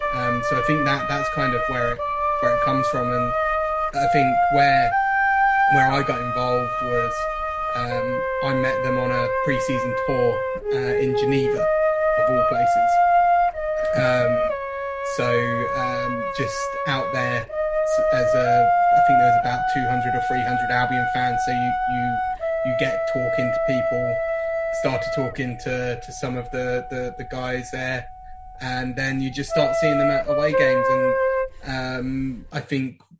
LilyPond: \new Staff \with { instrumentName = "flute" } { \time 4/4 \tempo 4 = 61 d''4 dis''4 d''4 dis''4 | f''4 g''4 dis''2 | c''2~ c''8. gis'4 dis''16~ | dis''8. f''4 dis''4 cis''4~ cis''16~ |
cis''4.~ cis''16 dis''4 f''4 fis''16~ | fis''2~ fis''8. e''4~ e''16~ | e''4.~ e''16 fis''2~ fis''16~ | fis''2 e''8. d''16 c''4 | }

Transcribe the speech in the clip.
Um, so I think that that's kind of where it where it comes from, and I think where where I got involved was um, I met them on a pre-season tour uh, in Geneva, of all places. Um, so um, just out there as a, I think there's about 200 or 300 Albion fans. So you you you get talking to people, started talking to to some of the the, the guys there, and then you just start seeing them at away games. And um, I think